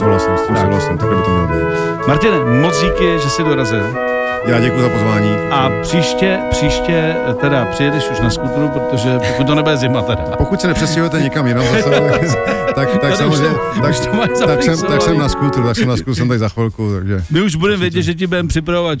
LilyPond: <<
  \new Staff \with { instrumentName = "trumpet" } { \time 4/4 \tempo 4 = 122 a'4. b'8 cis''4 b'4 | cis''4 d''4 cis''4 b'4 | dis''4 e''2. | fis''2. gis''4~ |
gis''4 fis''2.~ | fis''1 | e''2 dis''4 cis''4 | b'2 cis''8. b'16 a'4 | }
  \new Staff \with { instrumentName = "horn" } { \time 4/4 e'4 fis'8 gis'8 a'4 gis'4 | a'4 b'4. a'4 gis'8 | b'1~ | b'1~ |
b'1~ | b'2. dis''4~ | dis''4 cis''4 b'4 ais'4 | fis'2 gis'4 fis'4 | }
  \new Staff \with { instrumentName = "trombone" } { \time 4/4 cis'4 d'4 e'2~ | e'1 | fis'4 gis'2. | dis'2. e'4~ |
e'4 dis'2.~ | dis'2.~ dis'8 cis'8 | b4 fis'2~ fis'8 e'8 | dis'4 b4 gis4 cis'4 | }
  \new Staff \with { instrumentName = "tuba" } { \time 4/4 a4 d4 a,4 e4 | a4. gis8 a4 e'4 | b4 e2. | b2. e8 fis8 |
gis8 e8 b2.~ | b2.~ b8 ais8 | gis4 ais4 b4 fis4 | b,4 b4 f4 fis4 | }
>>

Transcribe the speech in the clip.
souhlasím, s tím Tak. souhlasím, takhle by to mělo být. Martine, moc díky, že jsi dorazil. Já děkuji za pozvání, kluci. A příště, příště teda přijedeš už na skutru, protože pokud to nebude zima teda. Pokud se nepřestěhujete někam jinam zase, tak, tak, tak samozřejmě, to- tak, to máš tak, jsem, tak jsem na skútru, tak jsem na skútru, jsem tak za chvilku, takže My už budeme vědět, že ti budeme připravovat